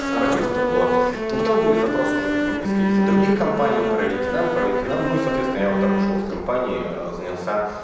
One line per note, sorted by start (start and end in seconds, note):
0.00 0.37 C#4
0.39 1.13 B3
1.14 1.87 A3
1.87 2.61 D4
2.64 3.36 G3
3.36 4.10 A3
4.10 4.85 B3
4.87 5.57 C4
5.57 6.31 G3